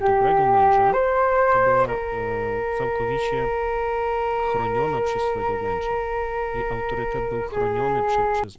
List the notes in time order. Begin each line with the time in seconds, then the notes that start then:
0.00 G4
0.92 C5
1.87 A#4
7.52 G#4